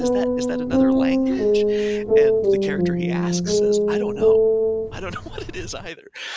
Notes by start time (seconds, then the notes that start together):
0.00 B3
0.71 C4
1.37 G#3
2.08 A3
2.43 G3
2.77 F3
3.46 G#3
4.19 A3